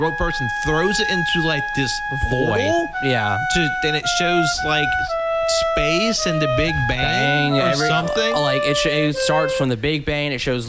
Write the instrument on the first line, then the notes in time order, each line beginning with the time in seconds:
clarinet
0.00 G#5
2.92 F#5
4.02 F5
4.55 F#5
5.08 E5
6.16 D#5
6.66 G#5
6.96 F#5
7.50 E5
7.78 F5
8.02 D5
9.13 C5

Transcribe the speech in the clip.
rogue person throws it into like this void. Yeah. To then it shows like space and the Big Bang, Bang, or every, something. Like it, sh- it starts from the Big Bang. It shows